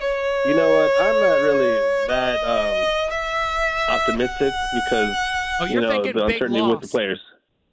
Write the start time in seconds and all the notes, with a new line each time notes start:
0.00 C#5
2.09 D#5
3.11 E5
4.19 F#5